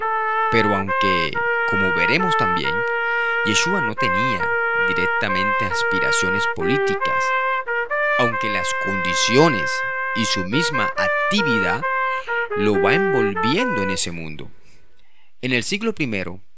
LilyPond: \new Staff \with { instrumentName = "trumpet" } { \time 4/4 \tempo 4 = 137 a'2 c''4 ais'4~ | ais'4 a'4 ais'2~ | ais'4 c''4 ais'2 | c''4 ais'2 g'4 |
c''4. ais'8 d''4 c''4~ | c''1 | ais'8 c''8 d''4 ais'4 c''4 | ais'8 gis'8 g'4. a'8 b'4 | }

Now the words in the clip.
pero aunque, como veremos también, Yeshua no tenía directamente aspiraciones políticas, aunque las condiciones y su misma actividad lo va envolviendo en ese mundo. En el siglo I,